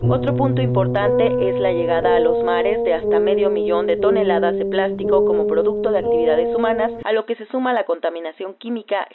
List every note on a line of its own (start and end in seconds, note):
0.02 1.00 B2
1.00 2.00 B3
2.01 3.00 A#3
3.00 3.98 G#3
3.98 4.98 G3
5.02 6.02 G#3
6.02 7.02 A#3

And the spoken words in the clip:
Otro punto importante es la llegada a los mares de hasta medio millón de toneladas de plástico como producto de actividades humanas, a lo que se suma la contaminación química